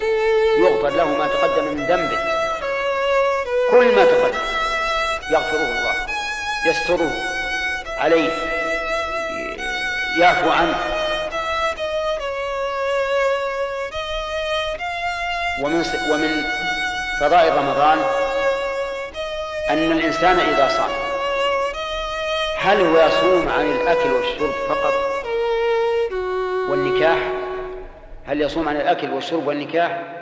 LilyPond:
\new Staff \with { instrumentName = "violin" } { \time 4/4 \tempo 4 = 69 a'4 cis''4 e''4 cis''4 | b'4 e''4 fis''4 gis''4 | fis''4 e''2 fis''4 | dis''4 e''8 dis''8 cis''2 |
dis''4 f''4 fis''2 | cis''2 dis''4 e''4 | cis''4 dis''4 cis''4 b'4 | cis''4 ais'4 fis'2 | }